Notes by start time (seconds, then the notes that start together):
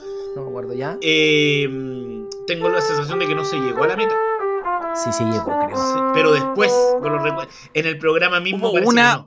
0.00 G4
2.60 A4
3.11 G4
3.76 A4 A#4
3.96 A4
4.39 G4
4.64 F4
4.81 E4
5.48 D4
5.72 C4
6.58 B3
7.02 E4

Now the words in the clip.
No me acuerdo ya. eh, tengo la sensación de que no se llegó a la meta. Sí, sí llegó, creo. Sí, Pero después, con los en el programa mismo, Hubo que una, no.